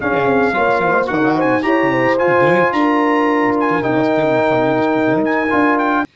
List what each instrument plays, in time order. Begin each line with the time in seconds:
0.00 trombone C#4, tuba C#4, horn G#4, trumpet F5
0.26 tuba C4
0.54 tuba A#3, trombone F4, horn C#5
0.82 horn C5
1.06 tuba D#4, trombone F#4, horn A#4, trumpet F#5
1.35 horn C5, trumpet G#5
1.62 tuba E4, trombone G4, horn C#5, trumpet A#5
1.91 horn C5
2.18 trombone F4, tuba F4, trumpet G#5
2.72 tuba D4, horn A#4, trumpet A#5
3.59 trumpet G#5
3.82 trombone D#4, tuba D#4, trumpet G5
5.24 trumpet G#5
5.50 tuba D4, trombone F4
5.78 trumpet G5